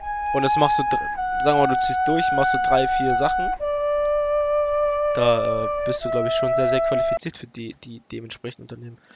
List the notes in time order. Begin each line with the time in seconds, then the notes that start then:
0.00 G#5
1.15 F#5
3.59 D5
6.00 E5